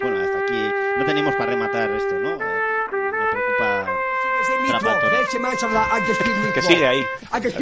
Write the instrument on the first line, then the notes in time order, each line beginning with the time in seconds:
trumpet
0.00 G4
2.39 A4
2.91 G4
3.12 A4
3.34 B4
3.86 C5
4.82 D5
5.27 C5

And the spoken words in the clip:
Bueno, hasta aquí no tenemos para rematar esto, ¿no? Eh, me preocupa? Que sigue ahí.